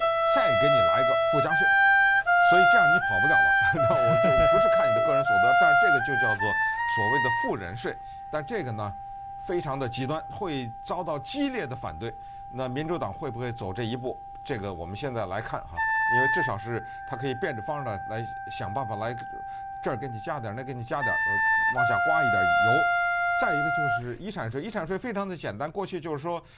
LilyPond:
\new Staff \with { instrumentName = "clarinet" } { \time 4/4 \tempo 4 = 80 e''2 g''4 f''4 | g''4 e''2 f''4 | g''8 a''8 ais''4 g''2~ | g''1~ |
g''1~ | g''4 a''4 g''2~ | g''1 | a''4 f''2. | }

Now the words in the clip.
再给你来一个附加税，所以这样你跑不了了。那我就不是看你的个人所得，但是这个就叫做所谓的富人税。但这个呢，非常的极端，会遭到激烈的反对。那民主党会不会走这一步？这个我们现在来看哈，因为至少是他可以变着方儿的来想办法来这儿给你加点儿，那给你加点儿，呃，往下刮一点油。再一个就是遗产税，遗产税非常的简单，过去就是说，